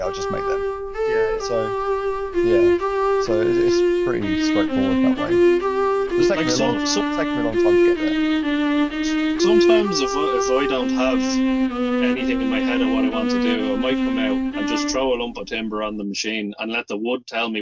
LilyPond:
\new Staff \with { instrumentName = "viola" } { \time 4/4 \tempo 4 = 128 g'2 a'4 g'4~ | g'4 f'4 g'4 f'4~ | f'4 dis'4 c'4 d'16 f'8. | g'4 f'8 dis'8 d'2 |
f'4 dis'4 d'4 dis'4 | f'4 g'2 c'4~ | c'4 b4 c'2 | b4 c'2 d'4 | }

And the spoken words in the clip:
I'll just make them. yeah, yeah. So, yeah. So it's, it's pretty straightforward that way. It's taken Like me a some, long. some, It's taken me a long time to get there. sometimes if I, if I don't have anything in my head of what I want to do, I might come out and just throw a lump of timber on the machine and let the wood tell me